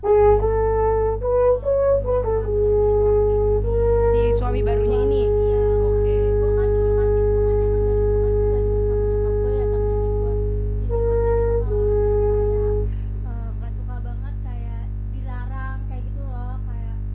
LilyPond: \new Staff \with { instrumentName = "horn" } { \time 4/4 \tempo 4 = 149 gis'4 a'2 b'4 | cis''4 b'8 a'8 gis'2~ | gis'4 ais'2 gis'4~ | gis'1~ |
gis'1~ | gis'1~ | gis'2. ais'4~ | ais'4 gis'2. | }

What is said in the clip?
Terus kayak eh, semua peraturannya itu harus ngikutin. si suami barunya suami- ini Iya. oke Gue kan dulu kan gue kan emang dari dulu kan nggak diurus sama nyokap gue ya sama suka banget kayak dilarang kayak gitu loh kayak